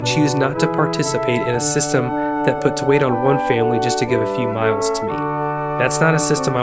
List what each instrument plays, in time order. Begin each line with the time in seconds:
0.00 tuba B2, trombone D4, saxophone F#4, flute B4
0.52 tuba E3, trombone E4, saxophone G#4
1.00 tuba C#3, saxophone A4, flute E5
1.51 tuba D3, trombone D4, flute F#5
2.03 tuba D4
2.55 tuba C#4
3.06 tuba B3, saxophone B4, flute G5
3.55 tuba A3, saxophone F#4, flute F#5
4.05 tuba G3, saxophone B4, flute E5
4.55 tuba A3, trombone C#4, saxophone A4
5.07 tuba D3, trombone F#4, flute D5
6.11 tuba D4
6.35 tuba C4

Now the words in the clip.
choose not to participate in a system that puts weight on one family just to give a few miles to me. That's not a system I